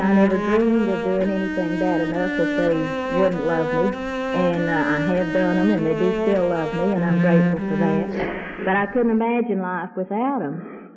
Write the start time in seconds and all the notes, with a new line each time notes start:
0.00 G3
0.30 G#3
0.60 A#3
1.24 D#4
2.15 D4
2.71 C4
3.32 B3
3.93 C4
4.54 D4
5.18 D#4
5.78 A3
6.36 A#3
6.96 F3
7.58 G3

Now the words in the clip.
I never dreamed of doing anything bad enough that they wouldn't love me. And uh, I have done them, and they do still love me, and I'm grateful for that. But I couldn't imagine life without them.